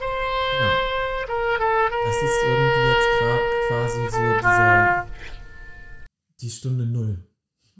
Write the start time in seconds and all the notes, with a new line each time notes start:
0.00 C5
1.28 A#4
1.59 A4
1.90 A#4
4.12 A4
4.42 F4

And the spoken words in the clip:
ja, das ist irgendwie jetzt gerade quasi so dieser, die Stunde Null.